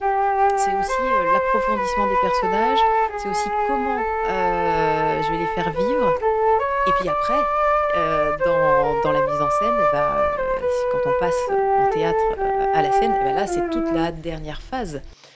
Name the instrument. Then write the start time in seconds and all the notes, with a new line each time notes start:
flute
0.00 G4
0.88 C5
1.76 B4
2.42 A4
3.09 G#4
3.96 A4
5.74 B4
6.21 A4
6.59 C#5
7.06 D5
8.39 C5
8.83 A#4
9.04 C5
9.26 D5
10.37 C5
10.60 B4
11.47 G4
11.90 A4
12.36 G4
13.46 F4
13.67 E4